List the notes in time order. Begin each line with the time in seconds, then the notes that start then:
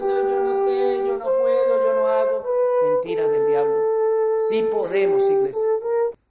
0.00 G4
1.24 C5
2.44 B4
3.06 A4
4.89 G4
5.52 A4
5.81 A#4